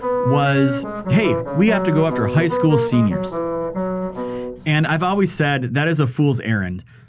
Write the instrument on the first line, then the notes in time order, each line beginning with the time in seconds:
bassoon
0.00 B3
0.41 C#4
0.82 G#3
1.04 F#3
1.22 E3
1.44 C#3
1.66 F#3
2.06 B2
2.48 B3
2.68 A#3
2.91 G#3
3.09 F#3
3.30 E3
3.74 F#3
4.13 B2